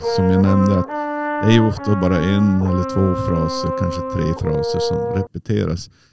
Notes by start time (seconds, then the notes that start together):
0.01 A#3
0.44 C4
0.87 D4
1.76 C#4
2.66 C4
4.40 A#3